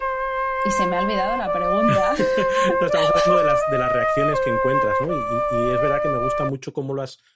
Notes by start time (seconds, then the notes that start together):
0.00 C5
1.45 D5
2.18 C5
2.88 D5
3.60 D#5
4.33 C5
5.07 D5